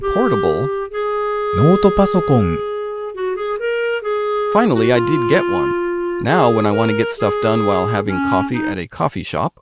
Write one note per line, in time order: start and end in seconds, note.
0.01 0.90 G4
0.90 3.14 G#4
3.14 3.36 F#4
3.36 3.58 G#4
3.59 4.02 A#4
4.02 4.69 G#4
4.72 4.93 F#4
4.93 6.26 F4
6.26 6.70 G#4
6.70 7.14 A#4
7.17 8.05 G#4
8.05 8.50 C#4
8.51 8.74 D#4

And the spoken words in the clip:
portable. ノートパソコン。Finally, I did get one. Now, when I want to get stuff done while having coffee at a coffee shop,